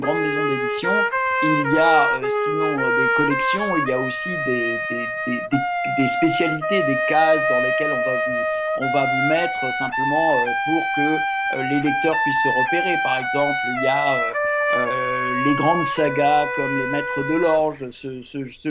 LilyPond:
\new Staff \with { instrumentName = "trumpet" } { \time 4/4 \tempo 4 = 109 gis'4. ais'8 c''4 ais'4 | gis'4 ais'4 c''8 cis''8 dis''4~ | dis''2 f''2 | dis''1 |
f''4 fis''4 a''4 g''4~ | g''4 fis''8 g''8 a''4 g''4 | fis''4 e''4 d''4 cis''4~ | cis''4 b'2. | }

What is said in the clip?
grande maison d'édition, il y a euh, sinon euh, des collections, il y a aussi des, des, des, des, spécialités, des cases dans lesquelles on va vous, on va vous mettre simplement euh, pour que les lecteurs puissent se repérer. Par exemple, il y a euh, les grandes sagas comme les Maîtres de l'Orge, ce, ce, ce,